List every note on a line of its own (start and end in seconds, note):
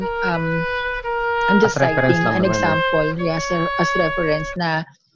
0.00 0.32 A#4
0.32 1.03 B4
1.03 1.74 A#4
1.77 2.43 G#4
2.43 3.13 C5
3.18 4.56 C#5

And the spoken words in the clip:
um, I'm just As citing an naman eh. example, yes, as, as reference na